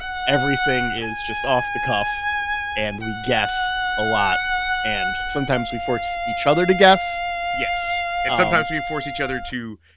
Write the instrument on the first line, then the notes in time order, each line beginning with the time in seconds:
violin
0.00 F#5
1.01 G#5
3.00 F#5
5.52 F5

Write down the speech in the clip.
Everything is just off the cuff, and we guess a lot. And sometimes we force each other to guess. Yes. And Um, sometimes we force each other to